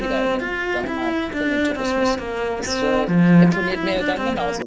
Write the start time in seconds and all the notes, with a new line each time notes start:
0.00 C4
0.40 F4
0.86 E4
1.33 D4
1.75 C4
2.18 A#3
2.66 C4
3.07 F3
3.51 F4
3.74 E4
3.99 D4
4.17 C4
4.36 A#3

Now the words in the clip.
wieder in den, sagen wir mal, in den Tourismus. Das äh, imponiert mir dann genauso,